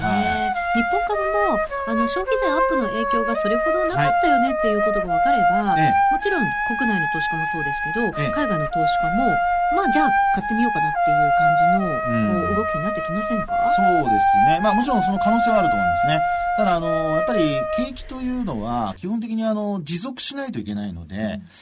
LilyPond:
\new Staff \with { instrumentName = "flute" } { \time 4/4 \tempo 4 = 107 fis''4 f''4 dis''4 cis''4 | c''4 cis''4 dis''4 f''4 | dis''4 f''4 g''4 gis''4~ | gis''2~ gis''8 dis''4 f''8~ |
f''4. g''4 gis''4 f''8~ | f''4 dis''2. | f''4 g''4 gis''8 fis''8 f''4~ | f''2 dis''2 | }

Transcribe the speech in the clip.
はい、日本株も、あの、消費税アップの影響がそれほどなかったよねっていうことが分かれば、はい、もちろん国内の投資家もそうですけど、ええ、海外の投資家も、まあ、じゃあ買ってみようかなっていう感じの、こう、動きになってきませんか、うん、そうですね。まあ、もちろんその可能性はあると思いますね。ただ、あの、やっぱり景気というのは、基本的にあの、持続しないといけないので、うん、